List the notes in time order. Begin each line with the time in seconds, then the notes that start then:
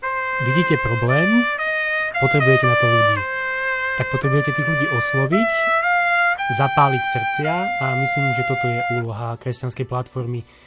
0.02 C5
1.08 D5
1.58 D#5
2.14 F5
2.40 D#5
2.63 D5
3.16 C5
4.22 D5
5.31 E5
5.82 F5
6.38 G5
7.44 F5